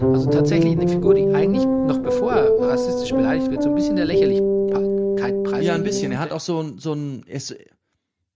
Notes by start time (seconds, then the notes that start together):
0.00 C3
0.26 D3
0.50 E3
0.76 F3
1.04 G3
1.52 C4
2.04 B3
2.32 A3
2.58 B3
3.10 C4
3.55 D4
4.11 G3